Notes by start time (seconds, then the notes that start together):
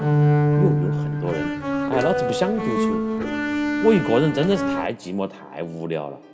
0.00 D3
1.30 D4
1.60 C#4
1.95 B3
2.57 A3
3.23 D4
4.53 C#4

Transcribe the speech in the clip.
又有很多人，哎，老子不想独处，我一个人真的是太寂寞、太无聊了。